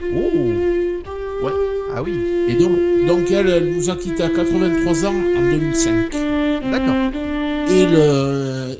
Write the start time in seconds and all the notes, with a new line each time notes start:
0.00 F4
1.05 G4
2.03 F4
4.06 E4
5.08 F4
5.58 E4
6.12 D4
6.61 C4
7.12 D4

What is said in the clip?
Oh. Ouais. Ah oui. Et donc, donc elle, elle nous a quittés à 83 ans en 2005. D'accord. Et le